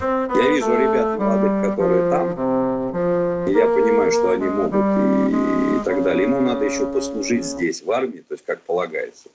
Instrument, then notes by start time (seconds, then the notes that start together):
bassoon
0.00 C4
0.28 B3
0.60 A3
1.18 G3
1.78 F3
2.35 C3
2.92 F3
3.53 A#3
4.38 G#3
4.71 G3
5.31 G#3
5.85 C#3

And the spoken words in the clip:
Я вижу ребят молодых, которые там, и я понимаю, что они могут и, и так далее. Ему надо еще послужить здесь, в армии, то есть как полагается.